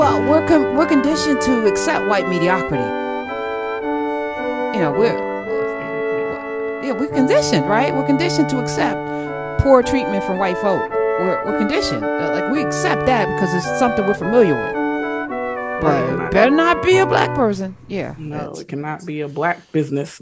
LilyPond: <<
  \new Staff \with { instrumentName = "trumpet" } { \time 4/4 \tempo 4 = 110 b'4. c''8 d''4 b'4 | e''4 g''2 fis''4~ | fis''4 e''2.~ | e''4 fis''2.~ |
fis''2 g''4 a''4 | e''4 fis''8 e''8 fis''4 d''4 | a''4 g''4 gis''4 fis''4 | e''8 d''8 cis''8 b'8 cis''4 b'4 | }
  \new Staff \with { instrumentName = "horn" } { \time 4/4 g'2 a'4 g'4~ | g'2 a'2 | b'2 a'2~ | a'1~ |
a'2 b'4 a'4 | cis''4 d''8 cis''8 d''4 a'4~ | a'4 d''4 a'2 | b'2 ais'4 fis'4 | }
  \new Staff \with { instrumentName = "trombone" } { \time 4/4 d'1 | c'4 d'4 e'4 d'4~ | d'2 cis'2~ | cis'4 d'2.~ |
d'4 e'4 d'4 e'4 | a'4. g'8 a'4 fis'4~ | fis'2 e'4 d'8 e'8 | fis'4 g'4 cis'8 e'8 d'4 | }
  \new Staff \with { instrumentName = "tuba" } { \time 4/4 g,4 g4 fis4 g4 | c'4 b4 cis'4 d'4 | b4 g4 a2~ | a4 d2. |
d'4 cis'4 b4 cis'4 | a4 d'2 d4~ | d4 b4 cis'4 d'4 | b4 e8 fis16 g16 fis4 b,4 | }
>>